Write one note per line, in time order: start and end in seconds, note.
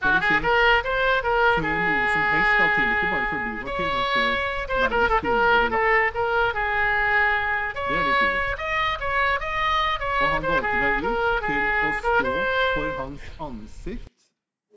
0.01 0.20 F#4
0.20 0.40 G#4
0.42 0.83 A#4
0.83 1.23 C5
1.23 1.62 A#4
1.62 3.65 G#4
3.65 4.68 C#5
4.68 4.88 C5
4.90 5.09 A#4
5.09 5.19 A4
5.24 5.70 A#4
5.70 6.11 A4
6.14 6.54 A#4
6.54 7.74 G#4
7.74 8.56 C#5
8.57 8.98 D#5
9.00 9.40 C#5
9.40 9.99 D#5
9.99 10.40 C#5
10.42 10.61 C5
10.61 11.02 G#4
11.02 11.41 A#4
11.41 12.02 G#4
12.03 12.23 A#4
12.23 13.04 C5